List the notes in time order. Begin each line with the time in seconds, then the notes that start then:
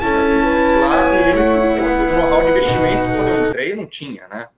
0.00 C#4 E4 A4 A5
0.43 B4
0.88 B3 C#5 G#5
1.34 A3 F#5
1.78 B3 B4
2.66 B2 D#4
3.10 A4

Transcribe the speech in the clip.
tinha vindo desse lado e ele com pô, todo o know-how de investimento que quando eu entrei eu não tinha, né?